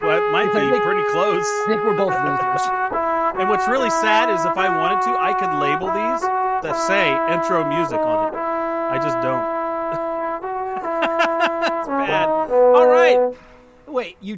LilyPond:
\new Staff \with { instrumentName = "trombone" } { \time 4/4 \tempo 4 = 144 gis'1~ | gis'4 fis'2 e'4 | fis'4 e'2 fis'4~ | fis'2 e'4 fis'4 |
e'2. dis'4 | e'1~ | e'4 fis'4 e'2~ | e'8 cis'8 dis'4 b2 | }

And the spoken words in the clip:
well, that might be think- pretty close. I think we're both losers. And what's really sad is if I wanted to, I could label these that say intro music on it. I just don't. bad. All right. Wait, you